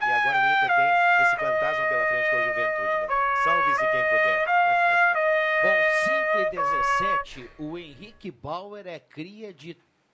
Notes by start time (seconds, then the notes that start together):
0.00 G#5
0.34 G5
0.68 F5
1.38 D#5
3.08 C#5
3.77 D#5
4.46 F5
5.14 D#5
6.56 C#5